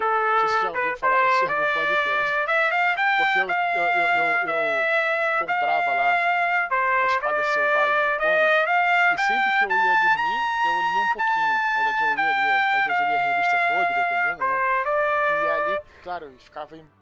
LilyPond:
\new Staff \with { instrumentName = "trumpet" } { \time 4/4 \tempo 4 = 121 a'4. b'8 c''4 d''4~ | d''4 e''8 f''8 g''4 f''4~ | f''4 e''2 f''4~ | f''4. c''4 d''4.~ |
d''8 dis''4 f''4 g''4 a''8~ | a''8 ais''2 a''4.~ | a''8 g''4. f''2~ | f''4 c''4 d''2 | }